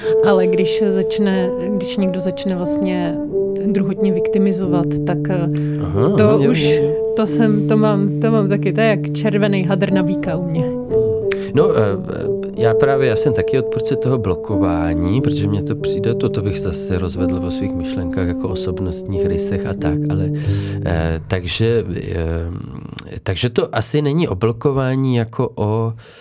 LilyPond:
\new Staff \with { instrumentName = "tuba" } { \time 4/4 \tempo 4 = 91 a2 b4 cis'4 | d'4 g4 a4 d4~ | d4 g4 a4 d4~ | d2. d'8 cis'8 |
b8 a8 g8 a8 fis8 g8 a4~ | a2 d'4 d4 | g2 c'2 | fis4 g4 d4 g,4 | }